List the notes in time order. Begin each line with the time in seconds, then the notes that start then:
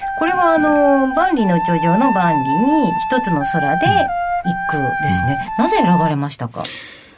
0.00 G5
1.36 A5
3.40 G5
4.07 F5
4.43 G5
5.45 A5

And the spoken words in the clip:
これはあの、万里の長城の万里に一つの空で一空ですね。なぜ選ばれましたか？